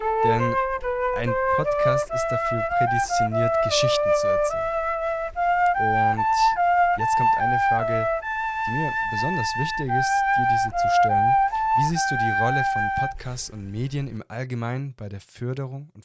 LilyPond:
\new Staff \with { instrumentName = "flute" } { \time 4/4 \tempo 4 = 146 a'4 c''4 b'4 c''4 | d''4 e''4. f''8 g''8 f''8 | e''4 d''2 e''4~ | e''4 f''4 g''4 a''4 |
f''4 a''4 g''4 e''4 | a''1 | g''2 f''4 g''4 | a''4 g''2. | }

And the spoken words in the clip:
denn ein Podcast ist dafür prädestiniert, Geschichten zu erzählen. Und jetzt kommt eine Frage, die mir besonders wichtig ist, dir diese zu stellen. Wie siehst du die Rolle von Podcasts und Medien im Allgemeinen bei der Förderung und